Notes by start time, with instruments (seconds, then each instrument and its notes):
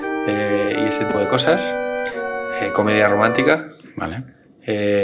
0.00 tuba D#4, trombone G4, horn A#4, trumpet G5
0.37 horn C5
0.69 tuba D4, trombone A4, horn D5, trumpet F#5
1.10 tuba C#4
1.42 tuba B3, trombone B4, trumpet G5
2.10 tuba A#3, trombone F#4, horn C#5, trumpet F#5
2.85 tuba B3, horn B4, trumpet D5